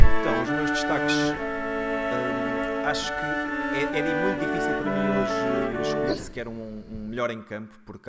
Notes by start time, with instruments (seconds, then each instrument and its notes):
0.00 cello A3 E4, trumpet C#5, clarinet A5
0.24 clarinet G5
0.44 cello D4, trumpet A4, clarinet F#5
0.90 cello D3
1.35 cello A3 C#4, clarinet E5
3.01 cello D4, clarinet F#5
3.47 cello C#4, clarinet A5
3.92 cello B3, trumpet B4, clarinet G5
4.37 cello A3, trumpet F#4, clarinet F#5
4.83 cello G3, trumpet B4, clarinet E5
5.26 cello A3 C#4, trumpet A4
5.52 trumpet G4
5.71 cello D3 A3, trumpet F#4, clarinet D5